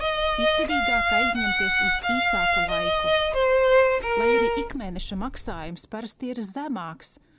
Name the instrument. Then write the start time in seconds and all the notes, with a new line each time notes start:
violin
0.00 D#5
0.68 F5
1.34 F#5
2.02 F5
2.68 D#5
3.33 C5
4.02 A#4